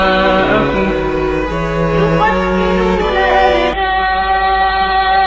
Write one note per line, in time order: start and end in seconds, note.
0.00 0.38 B3
0.00 0.73 D#4
0.00 0.75 F#4
0.00 1.50 B4
0.38 0.73 C#3
0.73 1.48 D#3
0.73 1.45 F#4
0.73 2.25 B4
1.45 2.24 E3
1.45 2.20 G#4
1.45 3.00 C#5
2.24 2.99 F#3
2.24 3.73 F#4
2.24 3.00 A#4
3.00 3.73 B3
3.00 3.73 B4
3.00 3.73 D5